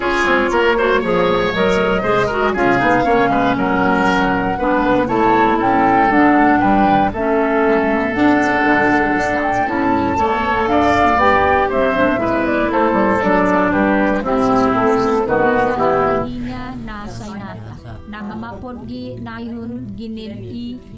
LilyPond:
<<
  \new Staff \with { instrumentName = "flute" } { \time 4/4 \tempo 4 = 118 cis''2. dis''4~ | dis''4 f''2 fis''4~ | fis''2 a''4 g''4 | fis''4 g''4 e''2 |
fis''2~ fis''8 g''8 a''4~ | a''4 f''4 g''4 e''4~ | e''8 d''8 c''4 d''4 b'4 | g'4 a'4 b'4 g'4 | }
  \new Staff \with { instrumentName = "oboe" } { \time 4/4 gis'4 ais'8 c''8 cis''2 | c''8 ais'8 gis'4 cis''8 b'8 ais'4~ | ais'4 b'4 cis''4 a'4~ | a'4 b'4 a'2~ |
a'1 | cis''4 d''2 c''4 | b'4 a'2 g'4 | e'2 fis'4 e'4 | }
  \new Staff \with { instrumentName = "clarinet" } { \time 4/4 f'4. fis'8 gis'4 ais'4 | gis'8 fis'8 f'8 dis'8 cis'2~ | cis'4 d'4 e'2 | d'2 cis'2 |
d'2. e'4 | a'2 g'4. d'8 | e'2 d'2 | c'2 b2 | }
  \new Staff \with { instrumentName = "bassoon" } { \time 4/4 cis'8 c'8 ais4 f4 fis4 | gis4 cis'8 b8 ais8 gis8 fis4~ | fis4 b4 a4 cis'4 | d'4 g4 a2 |
d'4 d4 d'4 cis'4 | a4 d'4 b4 c'4 | gis4 a8 g8 fis4 g4 | c'4 a4 dis4 e4 | }
>>